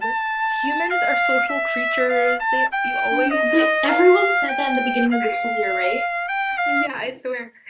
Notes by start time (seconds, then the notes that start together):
0.00 A5
0.90 F5
1.48 E5
2.08 F5
2.39 A5
2.71 G5
3.30 D#5
3.88 F5
4.48 G5
5.11 F5
6.28 G5
6.57 F5